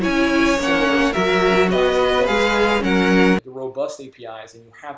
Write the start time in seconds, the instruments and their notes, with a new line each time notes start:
0.00 cello C#4, viola E4, violin C#5 G#5
0.58 cello A#3, viola C#4, violin F#5
1.12 cello F#3, viola F#4, violin A#4 E5
1.70 cello B3, violin B4 D#5
2.26 cello G#3, viola G#4, violin F5
2.79 cello F#3, viola C#4, violin A#4 F#5